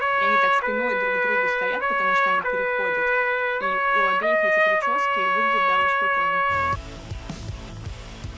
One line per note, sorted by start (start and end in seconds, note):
0.00 0.60 C#5
0.62 1.80 B4
1.80 2.40 C#5
2.43 3.61 B4
3.61 4.21 C#5
4.21 4.81 D#5
4.81 6.76 C#5